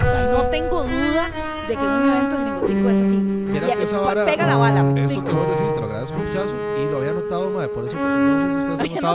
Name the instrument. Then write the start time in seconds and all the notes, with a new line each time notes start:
double bass
0.00 B3
0.87 E4
1.32 D#4
1.74 C#4
2.65 G3
3.53 G#3
4.41 C#3
5.31 D#3
6.16 G#3
7.93 C#4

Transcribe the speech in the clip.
O sea, no tengo duda de que en un evento de gringotico es así. Verás ya- que esa vara. Pega la bala, me Eso explico. que vos decís, te lo agradezco un pichazo. Y lo había notado, madre. Por eso, fue- yo no sé si ustedes han notado.